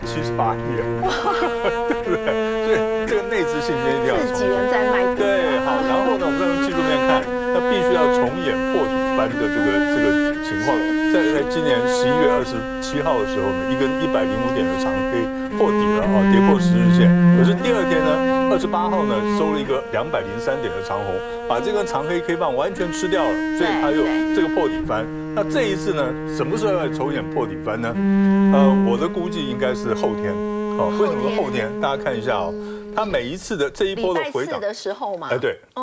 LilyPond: \new Staff \with { instrumentName = "cello" } { \time 4/4 \tempo 4 = 58 ais,4 ais4 a4 ais4 | b4 c'4 cis'8 c'8 b4 | c'4 d'4 dis'4 b4 | c'2. gis8 g8 |
f4 c'4 gis4 ais4~ | ais2 dis'2 | dis2. g4 | gis1 | }